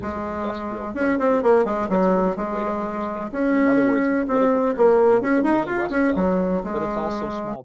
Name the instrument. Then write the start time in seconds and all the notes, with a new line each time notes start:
bassoon
0.02 G#3
0.94 C#4
1.19 C4
1.42 A#3
1.64 G#3
1.89 F#3
2.36 G#3
3.32 C#4
4.27 C4
4.76 A#3
5.21 C#4
5.43 D#4
5.66 F4
5.89 C#4
6.15 F#3
6.63 G#3